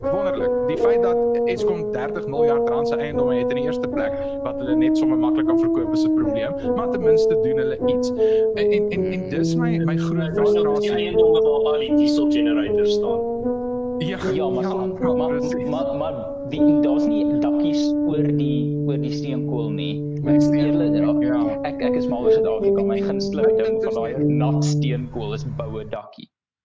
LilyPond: \new Staff \with { instrumentName = "tuba" } { \time 4/4 \tempo 4 = 77 cis'8 b8 ais4 gis4 ais4 | b4 cis'4 dis'4 e'8 dis'8 | cis'8 b8 a4 b8 a8 gis8 fis8 | e4~ e16 gis4 a4 d'8.~ |
d'16 gis8 ais8 b4 fis4 b8.~ | b16 cis'4 d'2 d8.~ | d2 d'4. cis'8 | b8 a8 g4 a4 d4 | }